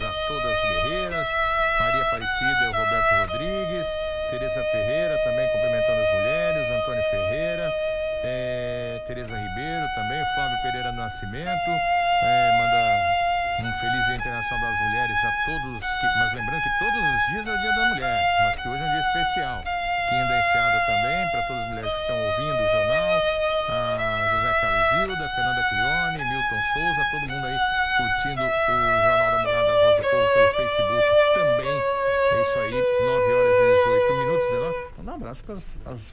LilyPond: \new Staff \with { instrumentName = "violin" } { \time 4/4 \tempo 4 = 55 dis''4 e''4 fis''8 e''8 dis''4~ | dis''1~ | dis''8 fis''2 f''4.~ | f''8 fis''8 gis''4. fis''8 gis''4 |
fis''8 f''8 fis''4 f''2 | dis''2 e''4 fis''4 | gis''4 fis''4 e''4 d''8 cis''8 | d''4 cis''4 b'2 | }